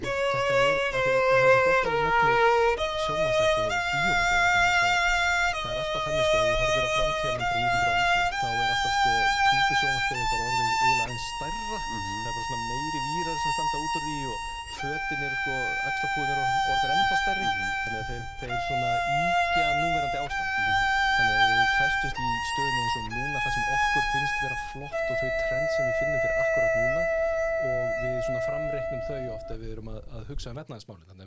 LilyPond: \new Staff \with { instrumentName = "violin" } { \time 4/4 \tempo 4 = 65 cis''4 c''4 ais'4 dis''4 | f''2 dis''2 | f''4 g''2 a''4 | ais''1 |
g''1 | f''2 g''2 | ais''4 gis''2 e''4~ | e''1 | }